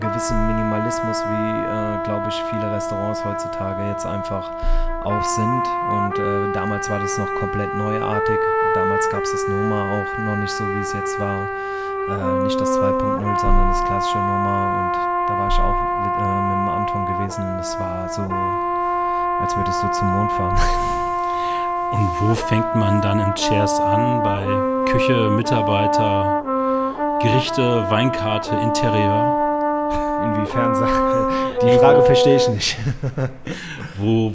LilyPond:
\new Staff \with { instrumentName = "trombone" } { \time 4/4 \tempo 4 = 59 e'1~ | e'4 f'4 g'2 | a'4 g'2. | c'4 f'2.~ |
f'4 e'4 f'2~ | f'2 e'4 d'4 | c'4 d'4 c'8 d'8 e'4 | d'2 c'4 b4 | }